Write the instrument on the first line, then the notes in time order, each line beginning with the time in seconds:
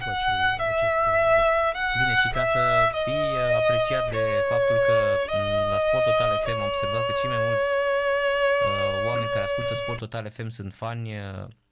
violin
0.00 F#5
0.59 E5
1.74 F#5
2.34 E5
2.93 D#5
4.12 C#5
5.28 D#5
6.45 C#5